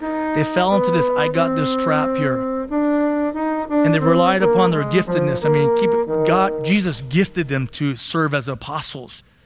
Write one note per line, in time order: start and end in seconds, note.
0.00 0.67 D#4
0.68 1.32 B3
1.32 2.67 C4
2.69 3.33 D4
3.33 3.67 D#4
3.69 3.99 D4
3.99 4.33 C4
4.39 4.70 A#3
4.70 5.04 G#3
5.06 5.40 F3
5.41 6.06 A#3
6.06 6.73 D#3